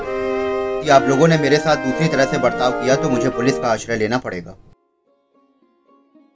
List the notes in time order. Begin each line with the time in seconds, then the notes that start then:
0.00 C4 G4 C5 D#5
0.84 D4 F4 A#4 F5
1.24 D#4 G5
1.47 D4
1.65 C4 C5
1.90 A#3
2.10 G#3 F5
2.29 F3
2.49 A#3 D4 A#4
2.69 G#4
2.90 D#3 D#4 D#5
3.10 F4
3.30 A#3 G4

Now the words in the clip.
यदि आप लोगों ने मेरे साथ दूसरी तरह से बर्ताव किया तो मुझे पुलिस का आश्रय लेना पड़ेगा।